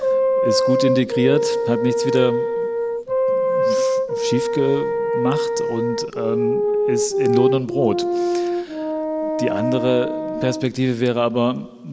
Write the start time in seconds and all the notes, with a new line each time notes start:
0.00 C5
1.09 A#4
3.06 C5
4.08 A#4
6.12 G#4
7.10 G4
7.67 F4
8.67 D#4